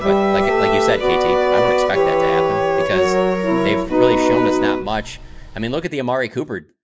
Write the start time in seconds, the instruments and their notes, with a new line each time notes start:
0.00 bassoon G3, saxophone G4, viola B4, violin E5
0.47 bassoon A3
0.97 bassoon B3, saxophone F#4, violin D5
1.89 bassoon E3, saxophone G4, violin C#5
2.87 bassoon F#3, saxophone F#4, viola A#4
3.41 saxophone E4
3.86 bassoon B2, saxophone D#4, viola F#4, violin B4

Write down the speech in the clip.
But like like you said, KT, I don't expect that to happen because they've really shown us not much. I mean, look at the Amari Cooper.